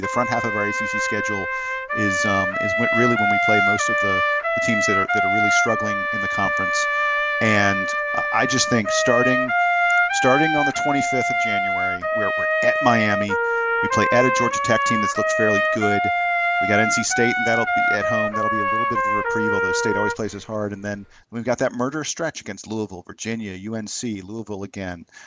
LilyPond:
\new Staff \with { instrumentName = "trumpet" } { \time 4/4 \tempo 4 = 95 c''2. d''4 | e''4 f''4 d''4 e''4 | f''4 d''2.~ | d''2 dis''4 f''4 |
g''4 f''2 dis''4~ | dis''4 ais'4 c''4 cis''4 | dis''4 f''2 fis''4 | f''8 dis''8 cis''4 c''8 ais'4. | }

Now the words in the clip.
The front half of our ACC schedule is um, is really when we play most of the the teams that are that are really struggling in the conference. And I just think starting starting on the 25th of January, we're we're at Miami. We play at a Georgia Tech team that's looked fairly good. We got NC State, and that'll be at home. That'll be a little bit of a reprieve, although State always plays us hard. And then we've got that murder stretch against Louisville, Virginia, UNC, Louisville again,